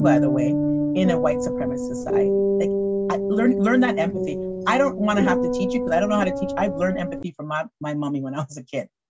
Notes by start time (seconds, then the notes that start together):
0.00 D4
1.03 B3
2.08 G3
4.12 F#3
5.19 B3
6.17 C#4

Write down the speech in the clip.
by the way, in a white supremacist society. Like I learn learn that empathy. I don't want to have to teach you because I don't know how to teach. I've learned empathy from my, my mommy when I was a kid.